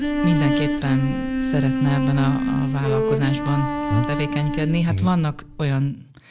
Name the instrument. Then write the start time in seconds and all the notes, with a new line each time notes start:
viola
0.00 D4
0.82 C4
2.83 A3
3.21 D4